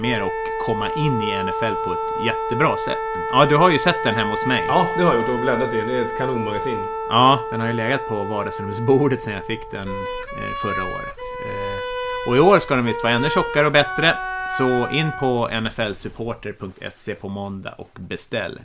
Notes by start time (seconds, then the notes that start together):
0.00 A4
9.85 B4
10.26 C#5
11.17 B4
12.84 A#4
13.73 F#4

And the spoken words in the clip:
mer och komma in i NFL på ett jättebra sätt. Ja, du har ju sett den hemma hos mig. Ja, det har jag gjort och bläddrat i den. Det är ett kanonmagasin. Ja, den har ju legat på vardagsrumsbordet sedan jag fick den eh, förra året. Eh, och i år ska den visst vara ännu tjockare och bättre. Så in på nflsupporter.se på måndag och beställ.